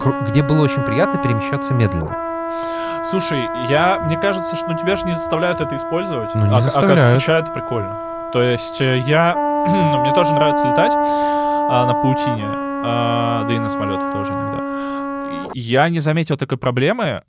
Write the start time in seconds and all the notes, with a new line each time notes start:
0.00 C#4
2.08 E4
9.32 D4
12.38 C#4